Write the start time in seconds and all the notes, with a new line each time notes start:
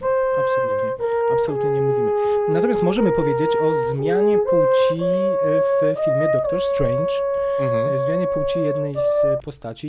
0.01 C5
0.99 A#4
1.47 G#4
2.96 A#4
3.98 G#4
4.45 C5
4.97 C#5
5.95 D#5
6.44 C#5
8.94 D5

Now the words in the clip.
Nie. Absolutnie. Nie absolutnie nie mówimy. Natomiast możemy powiedzieć o zmianie płci w filmie Doctor Strange mhm. E, zmianie płci jednej z postaci.